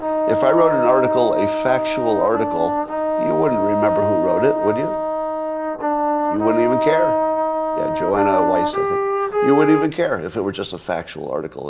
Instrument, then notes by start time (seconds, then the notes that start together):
trombone
0.00 D#4
2.31 D4
2.87 D#4
5.81 D4
6.39 D#4
8.16 D4
8.72 G4
9.31 G#4